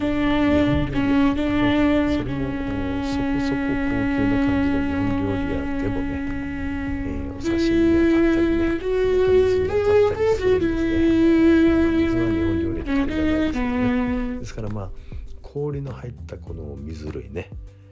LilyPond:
\new Staff \with { instrumentName = "viola" } { \time 4/4 \tempo 4 = 133 d'2 cis'4 d'4~ | d'4 cis'2.~ | cis'1~ | cis'1~ |
cis'8 e'2. fis'8~ | fis'4. gis'4 a'8 fis'8 e'8~ | e'1~ | e'8 cis'8 dis'4 b2 | }